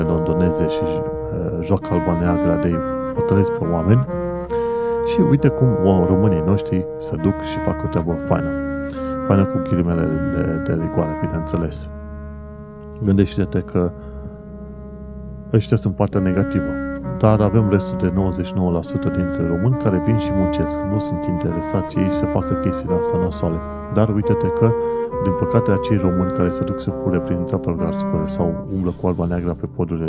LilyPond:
\new Staff \with { instrumentName = "bassoon" } { \time 4/4 \tempo 4 = 67 dis2 dis'8 d'8 c'8 ais8 | gis8 f8 ais4 dis2 | dis'4 cis'4 c'4 cis'4 | dis'4 gis2.~ |
gis2 cis'4 fis4~ | fis4 cis'4 d'2 | dis'8 d'8 c'8 ais8 gis4 ais4 | b4 c'4 c4 g4 | }